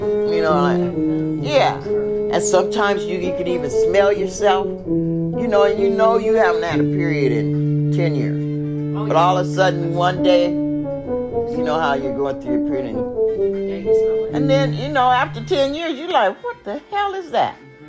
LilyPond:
\new Staff \with { instrumentName = "tuba" } { \time 4/4 \tempo 4 = 130 gis4 f4 dis4 cis4 | gis2. cis'8 b8 | a8 gis8 fis8 gis8 fis8 e4 b8 | a8 g4 a4 d4.~ |
d1~ | d2 d'4. cis'8 | b8 ais8 b4 cis'4 d'8 cis'8 | b8 a8 g4 a4 d4 | }